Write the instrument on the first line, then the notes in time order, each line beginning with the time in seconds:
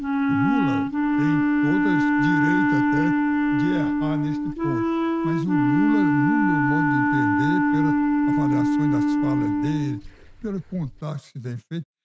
clarinet
0.00 C#4
0.90 D4
4.56 E4
5.45 D4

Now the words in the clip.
o Lula tem todas direito até de errar nesse ponto. Mas o Lula, no meu modo de entender, pelas avaliações das falas dele, pelo contato que tem feito,